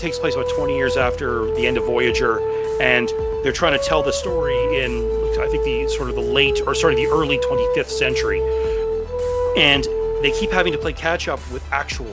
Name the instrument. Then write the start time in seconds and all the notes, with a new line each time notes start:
horn
0.00 B4
1.23 A4
3.61 C#5
4.22 B4
4.83 A4
6.06 G#4
6.67 A4
7.24 B4
7.88 A4
9.08 B4
9.70 A4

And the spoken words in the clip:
takes place about 20 years after the end of Voyager, and they're trying to tell the story in I think the sort of the late or sorry the early 25th century, and they keep having to play catch up with actual